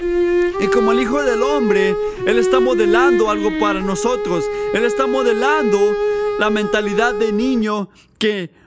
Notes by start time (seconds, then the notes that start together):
0.00 F4
0.52 G4
1.05 G#4
2.17 F#4
2.70 F4
3.26 D#4
3.79 G#4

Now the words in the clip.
Y como el Hijo del Hombre, Él está modelando algo para nosotros. Él está modelando la mentalidad de niño que